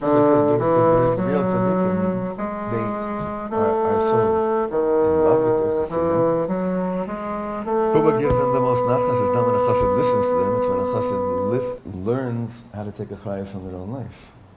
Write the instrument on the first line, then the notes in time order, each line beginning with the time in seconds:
bassoon
0.01 D3
0.59 E3
1.16 F#3
2.37 G#3
3.50 A3
4.70 D#3
5.89 E3
6.47 F#3
7.06 G#3
7.64 A3
8.21 B3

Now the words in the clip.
No, because the, because the, the real tzaddikim, they are, are so in love with their chassidim. But what gives them the most nachas is not when a chassid listens to them, it's when a chassid list, learns how to take a chayas on their own life.